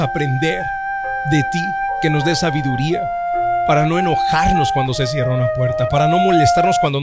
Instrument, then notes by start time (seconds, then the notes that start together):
flute
0.00 G5
2.90 F5
3.90 G5
4.91 D#5
5.89 F5